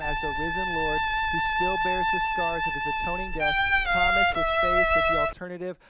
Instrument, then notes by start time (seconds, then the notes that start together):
violin
0.00 A5
3.39 G5
3.85 F5
4.34 E5